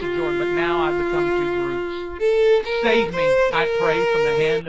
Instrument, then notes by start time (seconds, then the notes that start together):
violin
0.00 F4
2.19 A4
2.65 A#4
3.12 C5
3.51 A#4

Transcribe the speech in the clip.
the Jordan, but now I've become two groups. Save me, I pray, from the hand